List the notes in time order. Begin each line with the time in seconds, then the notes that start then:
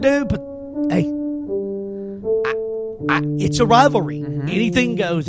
0.00 C#4
0.74 D4
1.47 G3
2.23 A3
2.99 D3
4.45 F3